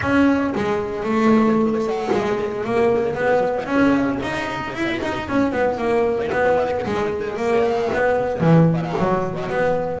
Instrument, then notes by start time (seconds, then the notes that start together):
double bass
0.01 C#4
0.55 G#3
1.03 A3
2.12 G#3
2.64 A#3
3.14 B3
3.66 C#4
4.22 D#4
4.74 E4
5.01 D#4
5.28 C#4
5.52 B3
5.77 A#3
6.32 B3
6.85 G#3
7.36 A#3
7.93 B3
8.40 E3
8.98 F#3
9.49 B3